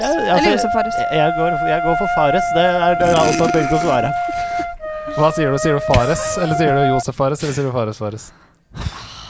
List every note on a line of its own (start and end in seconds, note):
0.00 0.55 G#5
0.55 4.76 F5
4.79 6.46 D#5
6.46 7.02 F5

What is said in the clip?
Ja, altså, Eller Josef Fares? Jeg, jeg, går, jeg går for Fares. Det er det jeg har tenkt å svare. Hva sier du? Sier du Fares, eller sier du Josef Fares, eller sier du Fares Fares?